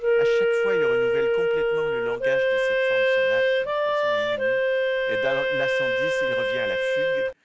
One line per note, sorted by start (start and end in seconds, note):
0.00 2.20 A#4
2.20 3.65 C5
3.65 4.38 D5
4.38 7.30 C5